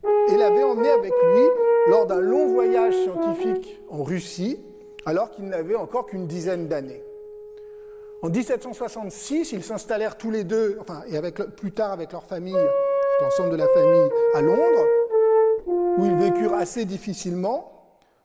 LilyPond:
\new Staff \with { instrumentName = "horn" } { \time 4/4 \tempo 4 = 115 gis'4. ais'8 b'4 ais'4 | fis'2 e'8 fis'8 gis'4~ | gis'1~ | gis'1~ |
gis'1~ | gis'1 | cis''2 c''4 ais'4~ | ais'4 a'4 f'2 | }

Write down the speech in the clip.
et l'avait emmené avec lui lors d'un long voyage scientifique en Russie, alors qu'il n'avait encore qu'une dizaine d'années. En 1766, ils s'installèrent tous les deux, enfin, et avec, plus tard avec leur famille, l'ensemble de la famille à Londres, où ils vécurent assez difficilement,